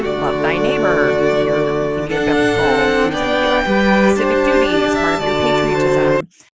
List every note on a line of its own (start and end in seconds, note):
0.00 2.09 D3
0.00 2.07 A3
0.00 2.07 F#4
0.00 2.09 D5
2.08 2.60 D4
2.08 3.66 D4
2.08 3.11 A4
2.08 3.10 F#5
2.60 3.12 C4
3.10 3.64 B3
3.10 3.64 D5
3.10 4.14 G5
3.64 4.16 G3
3.64 5.20 G4
3.64 4.16 B4
4.15 5.19 D4
4.15 4.68 C5
4.15 6.20 A5
4.69 4.94 D5
4.94 5.19 E5
5.19 6.20 D3
5.19 6.20 F#4
5.19 5.71 D5
5.73 6.20 C5